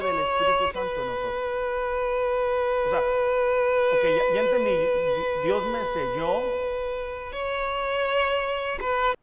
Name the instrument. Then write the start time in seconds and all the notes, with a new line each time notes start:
violin
0.00 C#5
0.74 B4
7.32 C#5
8.80 B4